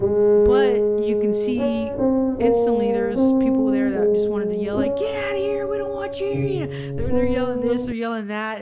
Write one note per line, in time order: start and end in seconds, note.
0.00 1.55 G#3
1.57 1.97 C#4
1.98 2.38 C4
2.39 3.14 A#3
3.14 3.93 C4
3.93 4.72 G#3
4.76 6.33 C#4
6.33 7.09 C#3
7.09 7.88 B3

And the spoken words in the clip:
but you can see instantly there's people there that just wanted to yell like, get out of here. We don't want you here. You know, they're, they're yelling this, they're yelling that.